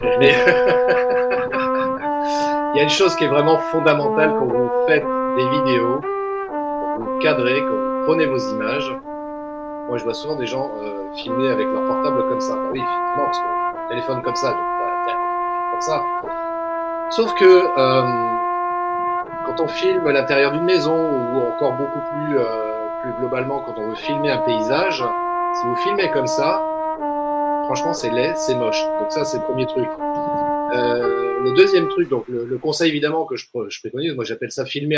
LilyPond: \new Staff \with { instrumentName = "trombone" } { \time 4/4 \tempo 4 = 60 b4. c'8 d'4 e'4 | a8 b8 c'4 g'8 d'8 c'4~ | c'4 d'2~ d'16 c'8.~ | c'8. f'4 e'8 f'4.~ f'16~ |
f'16 e'4 f'2 e'8.~ | e'1 | dis'4 f'4 dis'4 d'4 | dis'2 d'4 g'4 | }